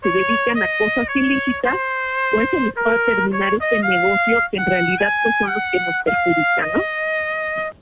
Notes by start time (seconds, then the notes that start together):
0.02 C#5
0.54 D#5
1.07 C#5
1.65 C5
2.75 A#4
3.31 C#5
3.60 D#5
3.82 F5
4.57 F#5
4.98 G#5
5.47 F#5
6.06 F5
6.61 D#5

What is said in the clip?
se dedican a cosas ilícitas pues se les pueda terminar este negocio que en realidad pues son los que nos perjudican, ¿no?